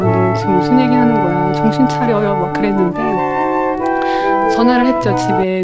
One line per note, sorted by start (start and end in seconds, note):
0.00 0.41 A2
0.00 0.42 C#4
0.00 2.91 A4
0.00 0.40 E5
0.40 2.51 D3
0.40 2.72 D4
0.40 2.92 F#5
2.51 3.35 D4
2.72 2.93 E4
2.91 4.20 F#4
2.91 3.12 D5
2.91 3.76 A5
3.15 3.77 C5
3.35 3.77 D#4
3.77 4.20 E4
3.77 5.24 B4
3.77 4.62 G5
4.20 4.41 G3
4.20 5.04 E4
4.42 4.63 A3
4.62 5.01 B3
4.62 4.83 F#5
4.83 5.04 E5
5.01 5.43 B2
5.01 5.43 D#4
5.01 5.43 F#5
5.27 5.43 A4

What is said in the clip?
너 지금 무슨 얘기 하는 거야? 정신 차려요. 막 그랬는데 전화를 했죠, 집에.